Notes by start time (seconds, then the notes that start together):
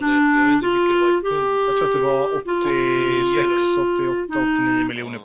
0.01 D4
0.61 F4
1.22 G4
2.45 F4
4.28 D#4